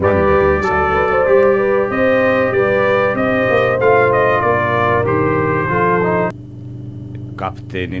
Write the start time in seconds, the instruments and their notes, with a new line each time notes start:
0.00 tuba G3, trombone G4, horn B4, trumpet D5
0.61 tuba F#3, trombone A4, horn A4
0.93 horn B4
1.10 horn C5
1.26 tuba G3, trombone G4
1.57 horn B4
1.90 tuba C4, horn C5, trumpet D#5
2.51 tuba G3, horn B4, trumpet D5
3.14 tuba C4, horn C5, trumpet D#5
3.49 tuba A#3
3.79 tuba A3, trombone F4, trumpet F5
4.12 trumpet D#5
4.40 tuba A#3, horn A#4, trumpet D5
5.04 tuba D#3, trombone G4, trumpet C5
5.68 tuba F3, trombone F4, horn A4
6.02 trombone D#4